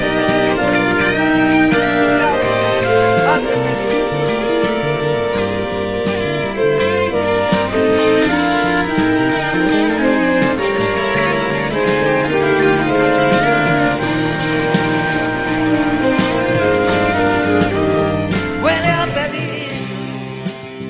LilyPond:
<<
  \new Staff \with { instrumentName = "clarinet" } { \time 4/4 \tempo 4 = 105 dis''4 f''4 g''4 f''4 | dis''4 f''4 d''2~ | d''2.~ d''8 c''8~ | c''8 d''4 dis''4 f''4 g''8~ |
g''4. gis''4 ais''4.~ | ais''8 gis''4 g''4 f''4.~ | f''8 g''2.~ g''8~ | g''4 f''2 dis''4 | }
  \new Staff \with { instrumentName = "violin" } { \time 4/4 ais'1 | c''2 ais'2~ | ais'2.~ ais'8 c''8~ | c''8 ais'4 a'4 ais'4.~ |
ais'4. c''4 cis''4.~ | cis''8 c''4 g'4 c''4 ais'8~ | ais'1 | c''2 ais'8 gis'8 g'4 | }
  \new Staff \with { instrumentName = "cello" } { \time 4/4 g'4 f'4 dis'4 d'4 | g'4 f'2.~ | f'1~ | f'4. dis'4 f'4 dis'8~ |
dis'2~ dis'8 ais4.~ | ais8 dis'2. d'8~ | d'8 dis'2.~ dis'8~ | dis'2 d'4 ais4 | }
  \new Staff \with { instrumentName = "tuba" } { \time 4/4 dis'4 d'4 dis'4 ais4~ | ais4 a4 ais2~ | ais2.~ ais8 a8~ | a8 ais4 c'4 d'4 dis'8~ |
dis'4. c'4 g4.~ | g8 gis4 ais4 gis4 ais8~ | ais8 dis2 dis'4 d'8 | c'8 ais8 gis4 ais4 dis4 | }
>>